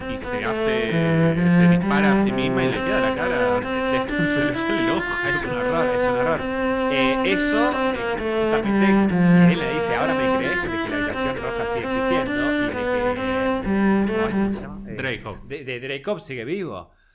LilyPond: \new Staff \with { instrumentName = "cello" } { \time 4/4 \tempo 4 = 132 c'8 b8 a4 e4 f4 | g4 c4 c'4 b4 | c'4 d'4 e'4 f'4 | b2 c'2 |
d'4 c'8 ais8 a4 g4 | f4 ais4 c'4 f'8 e'8 | d'8 c'8 ais4 c'4 d'4 | b4 c'4 g4 a8 g8 | }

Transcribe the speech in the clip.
Y se hace, se dispara a sí misma y le queda la cara. se le sale el ojo. Es un error, es un error. Eh, eso, eh, justamente, y él le dice, ahora me crees de que la habitación roja sigue existiendo y de que ¿Cómo, ¿cómo se llama? Eh, De, de sigue vivo.